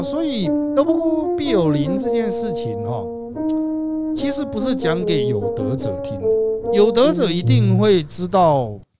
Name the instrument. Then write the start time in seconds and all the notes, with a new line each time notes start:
tuba
0.00 C#4
0.44 D4
0.83 E4
1.23 F4
1.45 E4
1.63 D4
1.84 C4
2.02 A#3
3.35 D#4
4.18 C#4
4.58 C4
4.81 A#3
4.99 G#3
5.40 A#3
5.58 C4
5.80 C#4
6.21 A3
6.63 A#3
7.03 F3
7.42 A#2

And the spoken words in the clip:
所以德不孤必有邻这件事情，哈。其实不是讲给有德者听的，有德者一定会知道